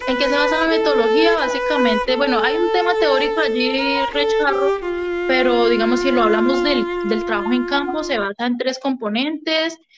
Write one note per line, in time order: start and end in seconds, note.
0.00 0.66 B4
0.69 1.37 A4
1.37 2.06 B4
2.07 3.76 A4
3.76 4.11 A#4
4.13 4.47 A4
4.47 4.82 G4
4.82 8.26 F4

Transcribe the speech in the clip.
¿En qué se basa la metodología? Básicamente, bueno, hay un tema teórico allí, recharro, pero digamos, si lo hablamos del, del trabajo en campo, se basa en tres componentes.